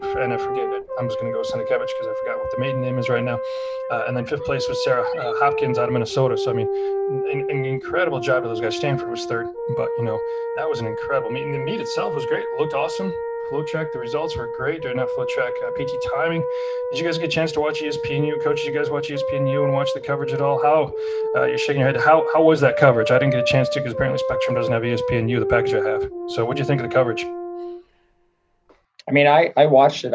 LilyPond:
\new Staff \with { instrumentName = "horn" } { \time 4/4 \tempo 4 = 69 g'4 c''2.~ | c''4 b'4 a'4 g'4~ | g'4 f'2 ais'4~ | ais'1~ |
ais'4 b'2. | ais'2 c''4 ais'4 | a'4 ais'4 d''4. c''8~ | c''8 b'8 g'4 f'2 | }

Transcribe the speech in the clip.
and I forget it. I'm just going to go Senikevich because I forgot what the maiden name is right now. Uh, and then fifth place was Sarah uh, Hopkins out of Minnesota. So I mean, an, an, incredible job to those guys. Stanford was third, but you know that was an incredible meet. And the meet itself was great. It looked awesome. FloTrack, the results were great during that FloTrack uh, PT timing. Did you guys get a chance to watch ESPNU? Coach, did you guys watch ESPNU and watch the coverage at all? How uh, you're shaking your head? How how was that coverage? I didn't get a chance to because apparently Spectrum doesn't have ESPNU, the package I have. So what do you think of the coverage? I mean, I I watched it.